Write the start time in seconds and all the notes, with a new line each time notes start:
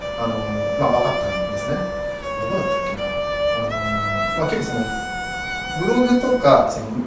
0.00 D5
2.22 C#5
2.98 D5
3.69 E5
4.42 F#5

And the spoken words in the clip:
あの、まあ、分かったんですね。どこだったっけな。あの、まあ、結構そのブログとかその、